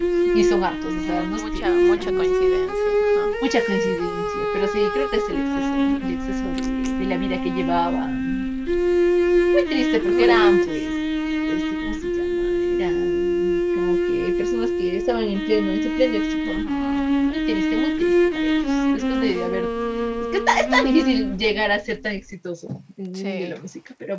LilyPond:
\new Staff \with { instrumentName = "viola" } { \time 4/4 \tempo 4 = 90 f'4 dis'4. f'8 fis'4 | gis'4 ais'4 gis'2 | cis'4 c'2.~ | c'4 f'4. dis'8 f'4 |
dis'2 f'2~ | f'2. dis'4~ | dis'4 cis'4 dis'4 f'8 dis'8 | cis'8 c'8 ais2 c'4 | }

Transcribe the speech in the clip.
Y son hartos, o sea, no mucha, es mucha coincidencia. Mucha coincidencia, pero sí, creo que es el exceso, el exceso de, de la vida que llevaban. Muy triste, porque eran, pues, este, ¿cómo se llama? Eran como que personas que estaban en pleno, en su pleno éxito. Muy triste, muy triste para ellos. Después de haber es que está, es tan difícil llegar a ser tan exitoso en la música, pero